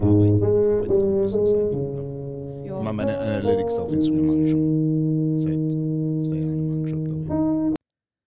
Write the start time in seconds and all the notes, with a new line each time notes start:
0.00 G#2
0.40 G#3
0.88 G3
1.31 G#3
1.72 C#3
3.00 C#4
3.44 A#3
3.87 D#3
7.29 D#4